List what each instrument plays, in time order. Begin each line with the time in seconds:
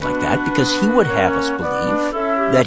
0.00 bassoon B2, clarinet D4, oboe F#4, flute B4
0.53 bassoon B3
1.05 bassoon A#3, clarinet C#4, flute C#5
1.60 clarinet B3, bassoon B3, flute D5
1.85 clarinet D4
2.11 bassoon C#4, oboe E4, clarinet A4, flute E5
2.37 clarinet G4